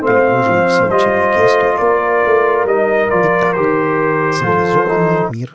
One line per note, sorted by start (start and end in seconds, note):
0.00 0.45 A3
0.00 0.89 C4
0.00 1.76 C5
0.00 0.90 F5
0.47 0.89 F3
0.89 1.33 G3
0.89 2.67 F4
0.89 1.77 D#5
1.35 1.79 A3
1.77 2.24 A#3
1.77 4.42 A#4
1.77 2.65 D5
2.24 2.64 A3
2.64 3.08 G3
2.64 3.10 D#4
2.64 3.10 D#5
3.10 3.56 F3
3.10 3.54 F4
3.10 3.53 D5
3.53 4.40 D#3
3.53 4.42 G4
3.53 5.29 C5
4.40 5.29 F3
4.40 4.86 F4
4.40 5.31 A4
4.88 5.31 D#4